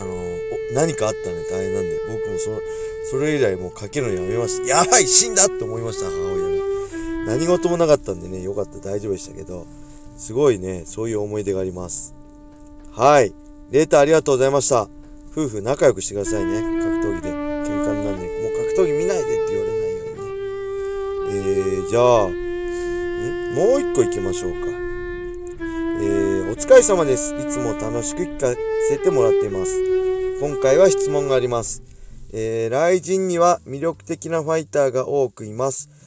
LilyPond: \new Staff \with { instrumentName = "viola" } { \time 4/4 \tempo 4 = 61 a'1 | fis'2 g'4 e'4 | d'1~ | d'1~ |
d'8 e'4 d'4 a'4.~ | a'8 g'2 f'4.~ | f'2 e'4 d'4~ | d'4 a'8 g'8 fis'4 g'4 | }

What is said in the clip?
あのー、何かあったらね大変なんで。僕もそそれ以来もうかけるのやめました。やばい死んだと思いました母親が。何事もなかったんでねよかった大丈夫でしたけど。すごいねそういう思い出があります。はい。レーターありがとうございました。夫婦仲良くしてくださいね格闘技で喧嘩になんない。もう格闘技見ないでって言われないようにね。えー、じゃあ、ん？もう一個行きましょうか。えー、お疲れ様です。いつも楽しく聞かせてもらっています。今回は質問があります。えー、来人には魅力的なファイターが多くいます。